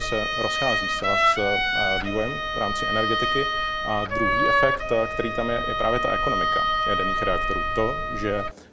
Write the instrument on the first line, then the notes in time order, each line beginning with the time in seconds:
oboe
0.00 D#5
1.02 E5
1.35 F#5
2.04 D#5
4.09 C#5
4.79 D#5